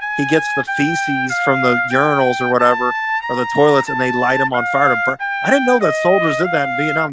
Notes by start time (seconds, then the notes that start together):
0.00 G#5
0.66 G5
1.29 F5
1.90 G5
2.58 A5
3.21 A#5
3.86 A5
4.52 F5
5.18 G5
5.80 D#5
6.43 F5